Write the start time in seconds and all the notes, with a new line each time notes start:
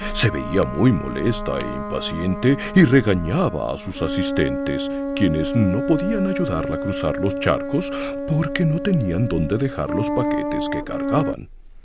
0.00 G#3
3.93 C#4
9.85 D4
10.86 C#4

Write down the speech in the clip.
Se veía muy molesta e impaciente y regañaba a sus asistentes, quienes no podían ayudarla a cruzar los charcos porque no tenían dónde dejar los paquetes que cargaban.